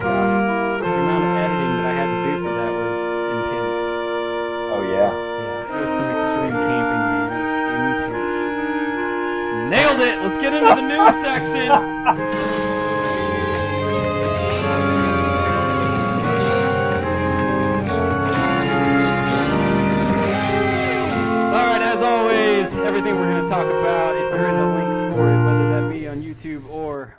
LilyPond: <<
  \new Staff \with { instrumentName = "clarinet" } { \time 4/4 \tempo 4 = 74 ais'4 c''2 d''4~ | d''2. dis''4 | f''4 g''4 gis''2 | g''2. gis''4~ |
gis''4 dis''4 f''2 | fis''4 gis''4 fis''4 f''4 | dis''2 f''4 cis''4 | ais'4 c''2 ais'4 | }
  \new Staff \with { instrumentName = "saxophone" } { \time 4/4 f'8 e'8 a'2 ais'4~ | ais'2.~ ais'8 a'8 | ais'1~ | ais'2. c''4~ |
c''2 cis''2~ | cis''4 c''4 cis''4 gis'4 | ais'4 gis'8 fis'8 f'2 | ais'2 a'4 f'4 | }
  \new Staff \with { instrumentName = "clarinet" } { \time 4/4 ais4 f'2.~ | f'2. dis'4 | d'4 dis'4 f'8 dis'8 f'4 | dis'1~ |
dis'4 gis'2. | ais'4 dis'4 cis'2~ | cis'4 c'2 ais8 c'8 | cis'4 fis'4 f'8 dis'8 d'4 | }
  \new Staff \with { instrumentName = "double bass" } { \time 4/4 g4 f2 ais4~ | ais2. c'4 | ais4 dis'4 d'2 | dis'2 dis4 gis4~ |
gis2 cis'4 c'4 | ais4 gis4 ais8 c'8 cis'4 | g4 gis4 a4 ais8 gis8 | fis8 f8 dis4 f4 ais,4 | }
>>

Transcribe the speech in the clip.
gosh, the amount of editing that I had to do for that was intense. Oh yeah. Yeah, it was some extreme camping, man. It was intense. Nailed it. Let's get into the news section. right, as always, everything we're going to talk about, if there is a link for it, whether that be on YouTube or